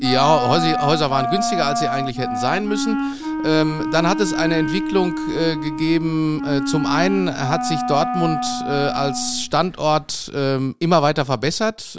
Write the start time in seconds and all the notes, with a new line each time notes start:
0.00 B3
1.06 A#3
2.12 B3
2.61 C#4
3.19 D#4
6.33 C#4
7.36 B3